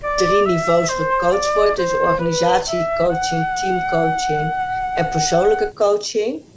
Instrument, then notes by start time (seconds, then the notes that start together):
flute
0.02 D5
0.45 E5
0.88 C5
1.32 D5
1.77 C5
2.18 B4
2.67 E5
3.08 F#5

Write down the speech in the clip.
drie niveaus gecoacht wordt. Dus organisatiecoaching, teamcoaching en persoonlijke coaching.